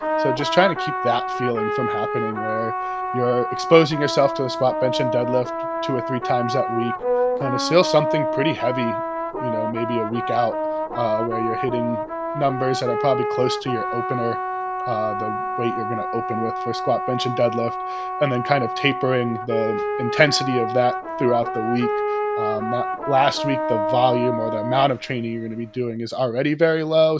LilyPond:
\new Staff \with { instrumentName = "trombone" } { \time 4/4 \tempo 4 = 77 dis'8 e'8 fis'4 gis'4 fis'4~ | fis'4 e'4 dis'4 e'4 | fis'4 b8 cis'8 dis'4 e'4 | dis'8 e'8 fis'8 dis'8 e'8 fis'8 dis'8 e'8 |
fis'8 gis'4 fis'2~ fis'8~ | fis'1~ | fis'4 gis'4 fis'4 e'8 fis'8 | gis'4 fis'8 e'8 dis'2 | }